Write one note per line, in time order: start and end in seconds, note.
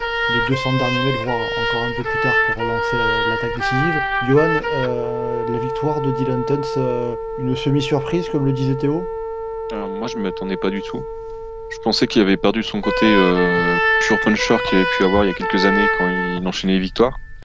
0.00 0.51 A#4
0.51 1.26 C5
1.26 2.03 A#4
2.04 2.55 A4
2.58 3.59 A#4
3.59 4.35 G4
4.35 4.61 A4
4.62 4.86 A#4
4.86 12.81 A4
12.83 13.34 B4
13.34 14.37 A4
14.38 15.40 B4
15.40 16.43 A4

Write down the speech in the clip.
les 200 derniers mètres, voire encore un peu plus tard pour lancer l'attaque décisive. Johan, euh, la victoire de Dylan Tuns, euh, une semi-surprise comme le disait Théo? Moi je ne m'attendais pas du tout. Je pensais qu'il avait perdu son côté euh, pure puncher qu'il avait pu avoir il y a quelques années quand il enchaînait les victoires.